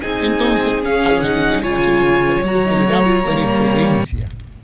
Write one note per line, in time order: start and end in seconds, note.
0.00 0.85 C4
0.00 0.82 D#4
0.00 1.62 G#4
0.00 0.81 G#5
0.82 1.23 C#4
0.82 1.63 C#4
0.82 1.20 F5
1.20 1.63 D#4
1.20 1.61 F#5
1.62 2.43 C#3
1.62 2.44 F4
1.62 4.04 C#5
1.62 2.44 G#5
2.43 3.24 F#3
2.43 2.65 F#4
2.43 4.04 A#5
2.65 2.85 D#4
2.86 3.05 A3
3.05 3.24 F4
3.24 4.04 G3
3.24 4.04 A#3